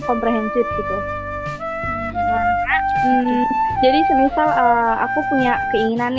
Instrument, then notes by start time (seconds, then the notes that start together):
flute
0.00 D5
1.59 E5
2.13 F5
2.69 G5
3.24 A5
3.75 G5
4.30 F5
4.84 G5